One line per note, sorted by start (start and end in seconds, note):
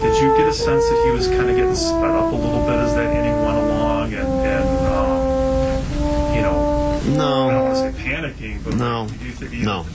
0.00 0.57 A4
0.59 1.17 A#4
1.17 1.76 F#4
1.76 2.33 E4
2.33 4.09 D4
4.11 5.87 C4
5.89 7.04 D4
7.04 7.93 C4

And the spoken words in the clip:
Did you get a sense that he was kind of getting sped up a little bit as that inning went along, and and um, you know, no, I don't want to say panicking, but no, do you think, no.